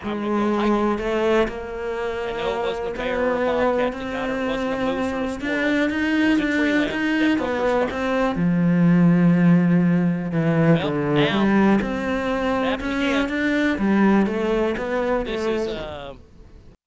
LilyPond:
\new Staff \with { instrumentName = "cello" } { \time 4/4 \tempo 4 = 122 gis2 a4 ais4~ | ais2 b2 | c'2. d'4 | dis'4 d'4 dis'4 b4 |
c'4 f2.~ | f4 e4 d4 g4 | c'2 cis'4 d'4 | g4 a4 b4 a4 | }